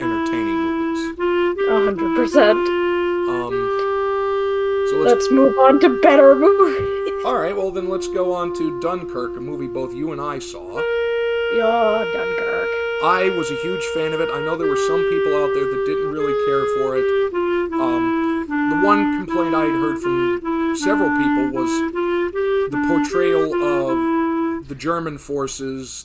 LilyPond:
\new Staff \with { instrumentName = "clarinet" } { \time 4/4 \tempo 4 = 78 e'4. f'8 g'8 e'8 f'4~ | f'8 g'2.~ g'8~ | g'2 f'2~ | f'2 ais'2~ |
ais'2. g'4~ | g'4 gis'4 g'8 f'8 e'4 | d'4 e'4 f'8 e'8 d'4 | e'8 f'8 g'8 d'8 g'8 f'8 e'4 | }